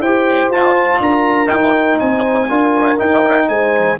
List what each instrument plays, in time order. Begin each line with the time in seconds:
0.00 tuba E4, trombone G4, horn C5, trumpet G5
0.49 tuba F4, trombone F4, trumpet A5
1.00 tuba D4, horn A#4, trumpet A#5
1.47 trombone D#4, tuba D#4, trumpet G5
1.99 tuba C4, horn C5, trumpet G#5
2.48 tuba D4, trombone F4, horn A#4
2.97 trombone D#4, tuba D#4, trumpet G5
3.48 tuba G#3, horn C5, trumpet G#5